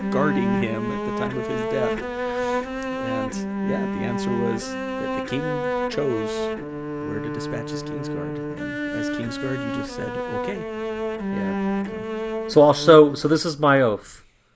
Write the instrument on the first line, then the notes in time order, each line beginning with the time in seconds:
cello
0.00 G3
0.65 G#3
1.31 A3
2.00 B3
2.63 C4
3.31 G3
4.60 C4
5.28 B3
5.91 A3
6.59 D3
8.57 D4
9.25 C#4
9.88 B3
10.54 A3
11.19 G3
11.86 A3
12.54 D3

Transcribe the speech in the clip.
guarding him at the time of his death. And yeah, the answer was that the king chose where to dispatch his King's Guard, and as King's Guard, you just said okay. Yeah. So. So show. So this is my oath.